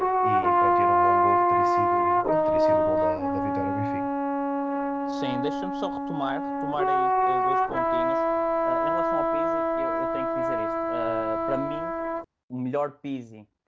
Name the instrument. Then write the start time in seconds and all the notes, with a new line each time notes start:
trombone
0.00 F#4
0.43 F4
2.27 D#4
3.17 C#4
6.78 F#4
7.72 E4